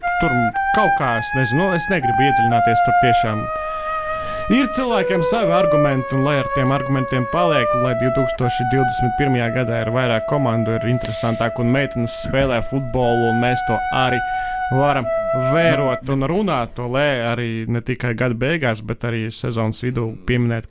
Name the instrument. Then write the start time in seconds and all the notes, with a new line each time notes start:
flute
0.01 F5
0.53 G5
0.99 G#5
2.01 G5
2.50 F5
3.25 D#5
4.88 B4
5.40 D5
5.88 C#5
7.37 D5
7.86 E5
8.40 F#5
9.39 E5
13.00 F#5
15.02 E5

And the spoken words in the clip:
tur kaut kā es nezinu, nu, es negribu iedziļināties tur tiešām. Ir cilvēkiem savi argumenti, un lai ar tiem argumentiem paliek, lai 2021. gadā ir vairāk komandu, ir interesantāk, un meitenes spēlē futbolu, un mēs to arī varam vērot un runāt, lē arī ne tikai gada beigās, bet arī sezonas vidū pieminēt